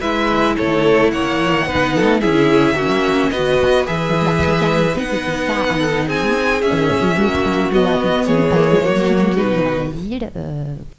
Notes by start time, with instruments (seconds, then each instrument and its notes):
0.00 cello G#3, viola E4, violin B4 E5
0.57 cello A3, violin A4 C#5
1.10 cello A#3, violin C#5 F#5
1.66 cello B3, viola D#4, violin B4
1.95 violin A4
2.20 cello C#4, viola E4, violin G#4 E5
2.74 cello A#3, viola C#4, violin F#4
3.30 cello B3, viola F#4, violin B4 D#5
3.86 cello E3, viola G#4, violin E5
4.94 cello B3, viola D#4, violin F#5
5.78 violin A4
6.06 cello C4, violin G#4 G#5
6.61 cello C#4, viola C#4, violin E5
7.16 cello A#3, violin F#4
7.72 cello B3, viola B3, violin D#5
8.25 cello E3, violin G#4 C#5
8.55 viola A#3
8.68 viola G#3
8.82 cello F#3, viola A#3, violin F#4
9.37 cello B2, viola D#4, violin B4